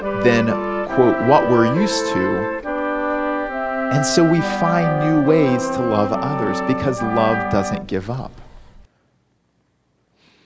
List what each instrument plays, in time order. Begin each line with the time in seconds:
0.00 bassoon G3, clarinet G4, oboe B4, flute D5
0.46 clarinet F4, oboe A4
0.86 bassoon C4, clarinet E4, oboe G4, flute E5
1.30 bassoon B3, flute D5
1.73 bassoon A3, oboe A4, flute C5
2.62 bassoon B3, clarinet D4, oboe G4, flute D5
3.47 bassoon C4, clarinet C4, flute E5
4.36 bassoon G3, clarinet B3, flute D5
4.84 bassoon F3
5.22 bassoon E3, clarinet C4, flute C5
6.09 bassoon F#3, oboe A4, flute D5
6.96 bassoon G3, clarinet B3, oboe G4